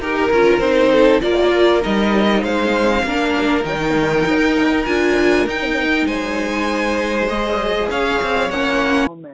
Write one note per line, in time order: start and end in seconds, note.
0.00 0.30 D#4
0.00 0.31 G4
0.00 0.91 A#4
0.00 0.59 A#4
0.31 0.59 C#4
0.31 0.61 F4
0.59 1.20 C4
0.59 1.21 D#4
0.59 1.20 C5
0.91 1.22 A4
1.21 1.84 A#3
1.21 1.81 F4
1.21 2.44 A#4
1.21 1.82 D5
1.81 2.42 G3
1.81 3.02 D#4
1.81 2.43 D#5
2.42 3.03 G#3
2.42 3.04 C5
2.42 3.64 F5
3.03 3.64 A#3
3.03 3.63 D4
3.03 6.07 A#4
3.63 4.25 D#3
3.63 4.84 D#4
3.63 4.85 G5
4.25 4.86 D#4
4.85 5.46 D4
4.85 5.46 F4
4.85 5.46 G#5
5.46 6.06 D#4
5.46 7.27 D#4
5.46 6.06 G5
6.06 7.88 G#3
6.06 7.89 C5
6.06 7.27 G#5
7.27 8.48 G#4
7.27 7.89 D#5
7.90 8.20 C#4
7.90 9.07 C#5
7.90 8.50 F5
8.22 8.49 C4
8.49 9.07 A#3
8.49 9.07 C#4
8.49 9.07 F#5